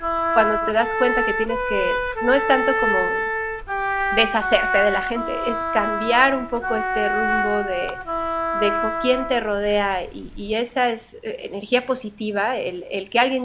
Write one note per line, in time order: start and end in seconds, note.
0.00 0.73 E4
0.73 1.46 A4
1.48 2.15 B4
2.15 3.62 A4
3.67 4.39 G4
4.39 5.12 F#4
5.14 6.60 E4
6.60 8.05 F#4
8.05 9.51 E4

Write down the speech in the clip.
cuando te das cuenta que tienes que, no es tanto como deshacerte de la gente, es cambiar un poco este rumbo de, de con quién te rodea y, esa es eh, energía positiva, el, el, que alguien